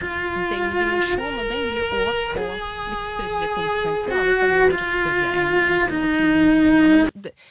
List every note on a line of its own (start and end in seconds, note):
0.01 1.18 F4
1.18 2.35 A#4
2.36 4.10 G#4
4.10 4.68 F#4
4.71 5.88 F4
5.89 7.07 D#4